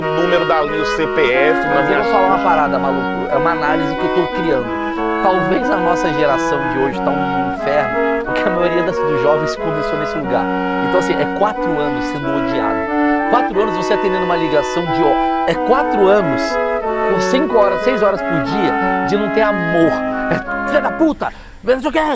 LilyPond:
<<
  \new Staff \with { instrumentName = "flute" } { \time 4/4 \tempo 4 = 91 dis''2 f''2 | fis''2. gis''8 fis''8~ | fis''4. gis''4 fis''4 e''8~ | e''8 dis''4 cis''8 dis''8 e''4 fis''8~ |
fis''2~ fis''8 e''4 fis''8 | g''8 a''2 g''4 fis''8~ | fis''8 e''4 dis''8 cis''8 dis''4 e''8 | fis''4 e''8 dis''4. cis''4 | }
  \new Staff \with { instrumentName = "oboe" } { \time 4/4 ais'4 b'8 ais'8 gis'4 cis''8 b'8 | ais'4 b'2~ b'8 cis''8~ | cis''8 b'2 ais'4 gis'8~ | gis'8 fis'8 gis'8 ais'4 b'4 ais'8~ |
ais'4. b'4. a'4~ | a'8 b'2.~ b'8 | a'8 gis'4 a'4 b'4 gis'8 | a'4 gis'4. fis'8 f'4 | }
  \new Staff \with { instrumentName = "clarinet" } { \time 4/4 fis'4 gis'8 fis'8 f'8 dis'8 cis'4~ | cis'4 dis'8 e'8 fis'8 dis'8 e'4~ | e'8 dis'4 e'8 dis'8 cis'4 b8 | cis'8 dis'8 e'8 fis'4 gis'4 cis'8~ |
cis'4. d'4 e'4 d'8 | e'8 fis'2 e'4 dis'8~ | dis'8 e'8 gis'8 fis'4. gis'8 cis'8~ | cis'2 c'4 gis4 | }
  \new Staff \with { instrumentName = "bassoon" } { \time 4/4 dis'4 gis4 cis'8 b8 ais8 gis8 | fis4 b8 cis'8 dis'8 b8 gis8 a8 | fis8 b4 e4 fis4 gis8 | ais8 b4 ais4 gis4 fis8~ |
fis4. b4 cis'4 d'8~ | d'8 dis'2 e'4 b8~ | b8 cis'8 b8 a8 fis8 b8 gis8 cis'8 | gis8 fis8 gis4 gis,4 cis4 | }
>>